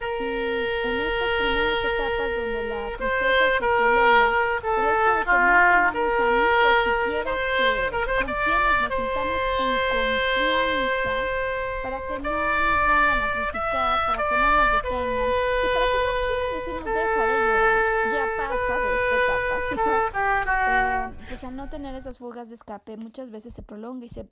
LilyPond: \new Staff \with { instrumentName = "oboe" } { \time 4/4 \tempo 4 = 91 ais'1~ | ais'8 c''4 ais'4. a'4 | f'4 ais'2 c''4 | ais'16 c''16 d''4 c''2~ c''8~ |
c''2~ c''8 d''4.~ | d''8 e''4 d''4 b'4.~ | b'4. a'2~ a'8 | b'2 a'8 g'8 fis'4 | }